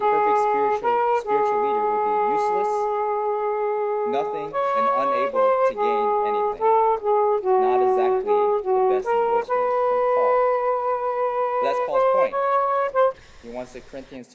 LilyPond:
\new Staff \with { instrumentName = "saxophone" } { \time 4/4 \tempo 4 = 146 gis'2 ais'4 gis'4~ | gis'1~ | gis'2. cis''4~ | cis''4 c''4 gis'2 |
a'4 gis'4 fis'2 | gis'4 fis'4 ais'4 b'4~ | b'1~ | b'4 c''4 cis''4. c''8 | }